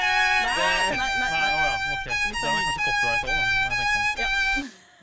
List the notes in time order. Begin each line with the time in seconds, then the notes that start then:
0.00 G#5
0.47 A#5
0.91 G5
2.09 G#5
2.33 A#5
2.78 G#5
3.26 G5
3.69 G#5
4.16 G5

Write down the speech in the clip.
Nei, nei, nei. Nei, oh, ja, okay. Den er kanskje copyright òg, når jeg tenker meg om. Ja.